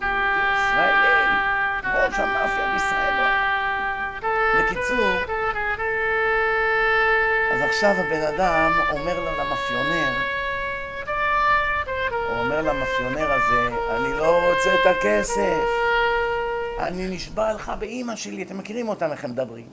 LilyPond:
\new Staff \with { instrumentName = "oboe" } { \time 4/4 \tempo 4 = 114 g'2.~ g'8 fis'8 | g'1 | a'4 b'4 a'8 gis'8 a'4~ | a'1 |
d''4 cis''2.~ | cis''4 d''4. c''8 ais'4 | c''4 d''4 ais'4 c''4~ | c''4 ais'2. | }